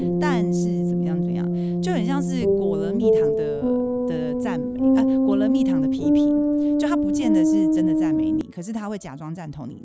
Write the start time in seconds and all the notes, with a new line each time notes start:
0.00 F3
2.41 G3
3.00 A3
3.60 B3
4.78 C4
6.02 D4
7.19 D#4